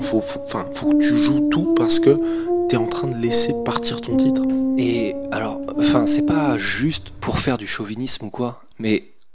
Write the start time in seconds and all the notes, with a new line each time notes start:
0.00 C#4
0.82 D4
1.63 E4
2.45 F4
3.27 A#3
4.10 C4
4.92 C#4
5.73 D4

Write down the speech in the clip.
faut, faut, enfin, faut que tu joues tout parce que tu es en train de laisser partir ton titre. Et alors, enfin, c'est pas juste pour faire du chauvinisme ou quoi, mais